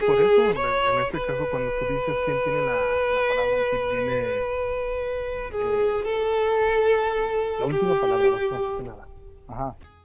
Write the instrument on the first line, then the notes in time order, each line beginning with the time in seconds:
violin
0.00 G#4
0.55 C#5
1.13 B4
5.51 G#4
6.04 A4
7.70 G4